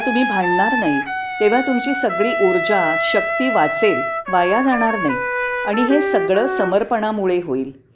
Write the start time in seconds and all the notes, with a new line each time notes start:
0.00 G#5
0.42 A5
0.84 G#5
1.05 F#5
2.08 E5
4.25 C#5
4.70 D5
4.88 C#5
5.08 B4
5.72 A4
5.89 G4
6.33 F#4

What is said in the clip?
तुम्ही भांडणार नाही तेव्हा तुमची सगळी ऊर्जा शक्ती वाचेल वाया जाणार नाही आणि हे सगळं समर्पणामुळे होईल.